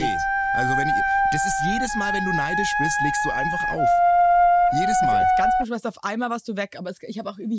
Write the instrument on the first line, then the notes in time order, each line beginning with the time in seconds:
flute
0.00 G5
1.86 G#5
3.76 F5
4.69 F#5